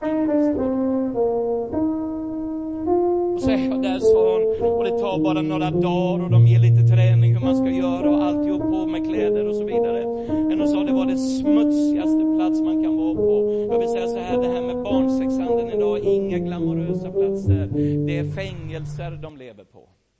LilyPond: \new Staff \with { instrumentName = "tuba" } { \time 4/4 \tempo 4 = 105 dis'8 d'8 c'4 ais4 dis'4~ | dis'4 f'4 c'4 a4 | ais4 dis4 f4 ais,4~ | ais,4 c'4 d'4 dis'4 |
gis4 ais4 dis'8 d'8 c'4 | d'4 dis'2 gis4 | ais4 b4 c'4 ais8 gis8 | g8 f8 e8 fis8 g8 g,8 d4 | }